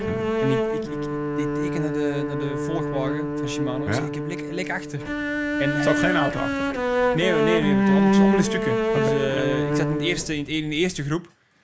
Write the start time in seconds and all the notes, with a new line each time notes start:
0.00 A3
0.84 D3
5.06 D4
6.34 C#4
6.74 B3
7.20 A3
7.61 G3
8.43 A3
9.32 D3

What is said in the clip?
Ja. En ik, ik, ik, ik deed teken naar de, naar de volgwagen van Shimano. Ik Ja. zei, Ik heb lek, lek achter. En Er hij- zat geen auto achter. Nee, nee, nee, het was allemaal, het was allemaal in stukken. Dus eh, ik zat in, het eerste, in, het, in de eerste groep.